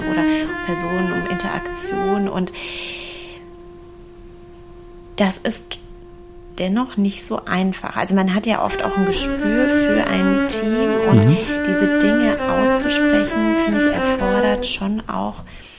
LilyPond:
\new Staff \with { instrumentName = "cello" } { \time 4/4 \tempo 4 = 131 dis'4 f'2. | g'4 f'2.~ | f'1~ | f'1~ |
f'2. g'4 | cis'8 d'4. cis'4 a4~ | a4 d'2 c'4 | d'4 e'4 d'8 c'8 b4 | }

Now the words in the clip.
oder Personen um Interaktion und das ist dennoch nicht so einfach. Also man hat ja oft auch ein Gespür für ein Team und mhm. diese Dinge auszusprechen, finde ich, erfordert schon auch